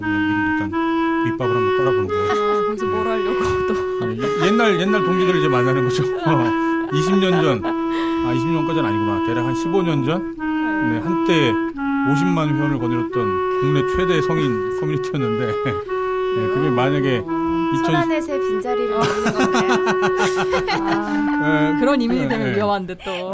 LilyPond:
\new Staff \with { instrumentName = "clarinet" } { \time 4/4 \tempo 4 = 87 dis'4 e'4 fis'4 gis'4 | fis'2 gis'4 fis'4~ | fis'4 e'4 fis'4 e'4~ | e'2. dis'4 |
e'4 cis'4 dis'8 e'8 fis'4~ | fis'2 gis'4 fis'4~ | fis'4 e'4. fis'8 gis'4 | fis'2 e'8 d'4. | }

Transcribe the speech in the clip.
그냥 미리 일단 밑밥을 한번 깔아보는 거예요. 아, 거기서 네. 뭘 하려고 또. 네, 옛날, 옛날 동지들을 이제 만나는 거죠. 어, 20년 전, 아, 20년까지는 아니구나. 대략 한 15년 전? 네, 네 한때 50만 회원을 거느렸던 국내 최대 성인 커뮤니티였는데, 네, 그게 만약에 어. 2000... 소라넷의 빈자리를 어. 노리는 건가요? 아, 에, 그런 이미지 되면 에, 위험한데 또.